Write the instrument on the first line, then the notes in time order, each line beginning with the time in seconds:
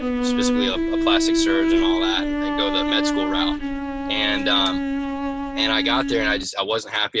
viola
0.00 B3
0.75 E4
2.16 D4
3.59 C#4